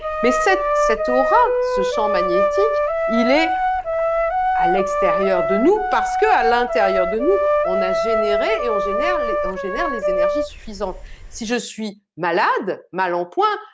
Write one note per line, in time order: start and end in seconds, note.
0.00 0.48 D#5
0.48 0.95 D5
0.96 1.44 D#5
1.44 1.92 B4
1.92 2.86 D5
2.86 3.34 E5
3.34 3.81 F#5
3.84 4.30 E5
4.30 4.77 F#5
4.77 5.22 D5
5.22 5.70 E5
5.75 6.67 F#5
6.67 7.15 E5
7.18 7.64 D5
7.64 8.57 E5
8.57 9.53 D5
9.54 10.01 C#5
10.01 10.49 D5